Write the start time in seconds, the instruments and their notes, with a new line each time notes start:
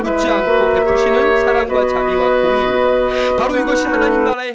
0.00 bassoon G#3, clarinet E4, oboe B4, flute E5
0.44 bassoon A#3, clarinet F#4
0.83 clarinet G4, oboe C#5
1.65 bassoon B3, clarinet F#4, oboe B4, flute D#5
3.52 clarinet D#4, oboe F#4, flute B4
3.92 bassoon A3